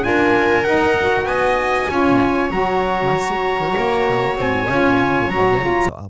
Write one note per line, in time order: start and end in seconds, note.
0.00 0.65 D4
0.00 0.62 F4
0.00 0.64 G#5
0.07 1.27 A#4
0.64 0.96 D#4
0.64 1.24 D#4
0.64 1.25 F#5
0.98 1.88 F#4
1.24 1.86 B3
1.24 1.89 D#5
1.24 2.49 G#5
1.88 2.51 C#4
1.88 2.49 F4
1.88 5.89 C#5
2.49 3.74 F#3
2.49 4.66 F#4
2.49 4.36 A#5
3.77 4.36 A#3
4.36 4.67 C4
4.36 5.29 G#5
4.69 5.27 C#4
4.69 5.31 F4
5.27 5.89 F#3
5.27 5.60 F#4
5.27 5.89 A#5
5.60 5.89 F4